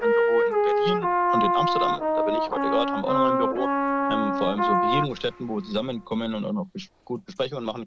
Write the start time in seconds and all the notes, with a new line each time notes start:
0.00 A#4
0.51 G#4
1.02 F4
1.99 D#4
2.54 C#4
3.04 C4
3.56 C#4
4.57 F4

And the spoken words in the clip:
ein Büro in Berlin und in Amsterdam, da bin ich heute gerade, haben wir auch noch mal ein Büro. Ähm, vor allem so Begegnungsstätten, wo wir zusammenkommen und auch noch bes gut Besprechungen machen